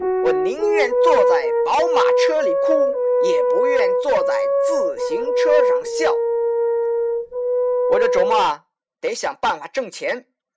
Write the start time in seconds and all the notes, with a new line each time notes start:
0.00 F#4
0.58 G#4
0.87 B4
1.41 A#4
1.76 B4
2.35 C#5
2.93 B4
4.06 C#5
4.96 B4
5.09 A#4
5.24 B4
5.82 A#4
7.31 B4